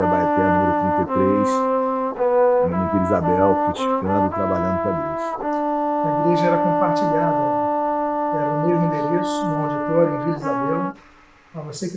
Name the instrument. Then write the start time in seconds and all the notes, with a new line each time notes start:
trombone
0.00 D4
1.07 C4
2.17 B3
2.71 E4
3.21 D4
3.77 C4
4.06 D4
4.30 E4
5.41 D4
10.41 C#4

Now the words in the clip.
Abaeté, número 33, em Vila Isabel, frutificando, trabalhando para Deus. A igreja era compartilhada era no mesmo endereço, no auditório em Vila Isabel. A você que